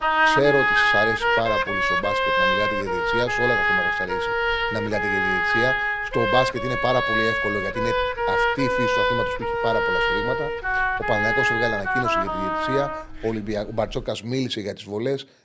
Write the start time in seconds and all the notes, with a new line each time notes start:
0.01 D#4
0.42 G#4
1.20 A#4
1.44 C5
1.66 C#5
2.03 C5
2.86 A#4
3.26 G#4
4.08 A#4
4.91 G#4
6.11 C5
6.54 C#5
7.74 B4
8.16 A#4
8.57 B4
9.40 A#4
10.62 F#4
11.00 G#4
11.84 F#4
12.03 E4
12.25 D#4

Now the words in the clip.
ξέρω ότι σας αρέσει πάρα πολύ στο μπάσκετ να μιλάτε για διετησία. Σε όλα τα θέματα σας αρέσει να μιλάτε για διετησία. Στο μπάσκετ είναι πάρα πολύ εύκολο γιατί είναι αυτή η φύση του αθλήματος που έχει πάρα πολλά σφυρίγματα. Ο Παναγιώ έβγαλε ανακοίνωση για τη διαιτησία. Ο, ο Μπαρτσόκας μίλησε για τις βολές.